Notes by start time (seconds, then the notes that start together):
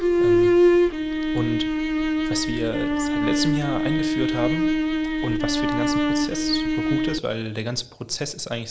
0.00 F4
0.91 D#4
2.72 D4
3.60 D#4
5.40 D4
6.31 D#4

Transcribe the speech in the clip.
Ähm, und was wir seit letztem Jahr eingeführt haben, und was für den ganzen Prozess super gut ist, weil der ganze Prozess ist eigentlich